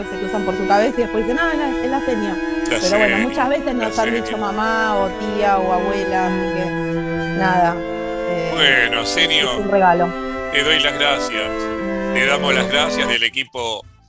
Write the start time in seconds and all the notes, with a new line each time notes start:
0.00 D#4 F#4 B4 F#5
0.91 E4 G#5
1.87 D#4
2.80 C#4 C#5
3.71 A3 F#5
4.62 B3 D#4 B4
5.10 A3
5.52 G#3 E4 G#5
6.01 F#3
6.50 E3
6.94 G5
7.63 A3 C5 F5
8.54 B3 D4 G4
9.44 C4 E5
10.84 B3 D4
11.31 A3 E4 C5
11.80 G3
12.25 F#3 A3 D5
12.70 G#3 B3 B4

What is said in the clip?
que se cruzan por su cabeza y después dicen, no, es, es la seño. Pero bueno, muchas veces nos han dicho mamá o tía o abuela, así que nada. Eh, bueno, señor. Es un regalo. Te doy las gracias. Te damos las gracias del equipo